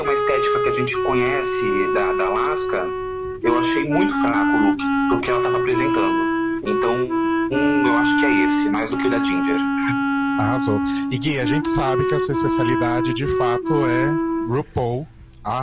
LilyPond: \new Staff \with { instrumentName = "clarinet" } { \time 4/4 \tempo 4 = 132 gis'2 fis'2~ | fis'2.~ fis'8 e'8~ | e'8 d'8 cis'8 d'4 cis'4 fis'8~ | fis'8 e'2 fis'4 e'8~ |
e'8 d'2. cis'8~ | cis'1~ | cis'4 d'8 e'8 fis'4 e'4~ | e'4 fis'4 e'2 | }